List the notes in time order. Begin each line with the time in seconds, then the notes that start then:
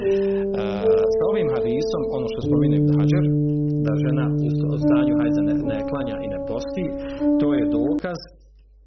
0.00 G3
0.80 A3
2.42 D3
4.80 D4
5.63 C#4
7.18 D4